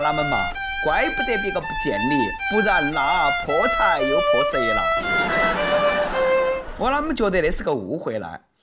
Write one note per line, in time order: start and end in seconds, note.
0.00 0.53 F5
0.54 1.60 G5
1.62 2.38 A5
2.38 2.92 G5
2.92 3.45 F5
3.48 3.98 E5
3.98 4.51 D5
4.53 5.02 E5
5.02 5.29 F5
5.29 5.55 E5
5.56 6.09 D5
6.12 6.65 C5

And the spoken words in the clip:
哪们嘛？怪不得别个不见你，不然那破财又破色了。我啷么觉得那是个误会呢？